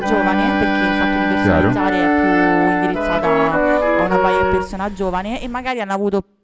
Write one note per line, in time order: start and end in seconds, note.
0.00 1.76 G3
0.00 3.24 D4
0.00 1.75 B4
0.00 1.75 G5
1.77 2.93 D4
1.77 2.94 A4
1.77 2.93 F#5
2.93 3.21 G#3
2.93 3.21 B4
2.93 3.51 E5
3.21 3.49 A#3
3.21 3.50 C#4
3.21 3.50 C#5
3.49 4.07 B3
3.49 3.79 D4
3.49 3.79 F#4
3.49 4.07 D5
3.80 4.06 E4
3.80 4.09 G#4
4.06 4.68 F#3
4.06 4.64 F#4
4.06 4.67 A#4
4.06 4.65 C#5